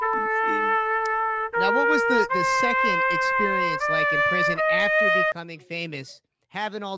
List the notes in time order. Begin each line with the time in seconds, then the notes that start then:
0.01 A4
1.53 A#4
2.29 C5
3.80 D5
4.56 D#5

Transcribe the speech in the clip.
You feel me? Now, what was the the second experience like in prison after becoming famous, having all